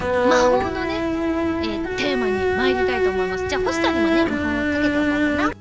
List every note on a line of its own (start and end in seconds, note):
0.00 0.60 B3
0.62 1.84 E4
1.84 3.65 F#4
3.65 4.27 E4
4.29 5.51 D4